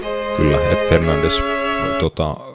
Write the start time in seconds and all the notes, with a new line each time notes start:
0.00 G#3 G#4 C5 D#5
1.02 C#4 C#5 E5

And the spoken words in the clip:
Kyllä, että Fernandes tota,